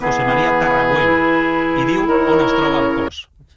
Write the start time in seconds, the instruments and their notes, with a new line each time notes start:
0.00 bassoon E3, clarinet B3, oboe G#4, flute B4
1.03 clarinet E4
2.06 bassoon D#3, oboe A#4, flute C#5
2.59 bassoon C#3